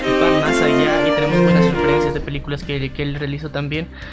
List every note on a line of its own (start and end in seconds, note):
0.00 0.42 C4
0.00 0.41 D#4
0.00 0.43 G4
0.00 0.46 D#5
0.41 0.85 A3
0.41 0.85 C4
0.41 1.08 F4
0.41 0.66 F5
0.66 0.87 D#5
0.85 1.29 A#3
0.85 1.18 D4
0.85 1.30 D5
1.10 1.53 A#4
1.21 1.30 D#4
1.29 1.72 F3
1.29 1.51 F4
1.29 1.73 C5
1.52 1.73 C4
1.52 1.73 A4
1.73 2.18 A#3
1.73 2.18 D4
1.73 2.16 F4
1.73 2.16 A#4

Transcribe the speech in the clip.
van más allá y tenemos buenas referencias de películas que, que él realizó también.